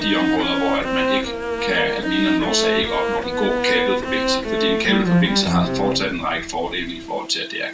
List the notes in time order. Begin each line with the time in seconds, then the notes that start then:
0.00 D#4
0.41 C#4
0.83 C4
1.23 A#3
2.02 D#4
2.44 A3
2.84 A#3
3.22 B3
4.03 C4
4.43 A3
4.87 G3
5.05 F3
5.27 G3
5.45 F2
5.63 C3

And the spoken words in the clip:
de områder, hvor at man ikke kan af den ene eller anden årsag ikke opnå en god kablet forbindelse. Fordi en kablet forbindelse har fortsat en række fordele i forhold til, at det er